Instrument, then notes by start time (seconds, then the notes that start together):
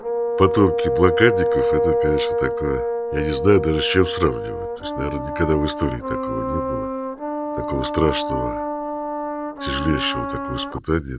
trombone
0.00 A#3
4.79 D4
5.99 C4
7.17 D4
9.55 C#4